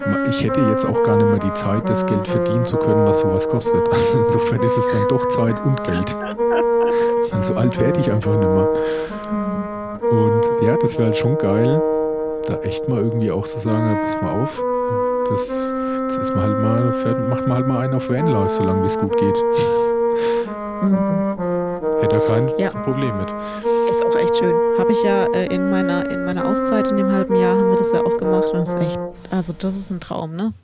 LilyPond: \new Staff \with { instrumentName = "bassoon" } { \time 4/4 \tempo 4 = 66 cis'8 c'8 ais8 gis8 fis8 f8 dis4 | ais4 b4 gis4 ais4 | fis8 f8 dis4 gis4 ais4 | dis2. dis'4 |
b4 c'2. | a4 ais4. gis8 g8 f8 | dis4 gis4 ais2 | cis'4 c'4 ais4 dis8 f8 | }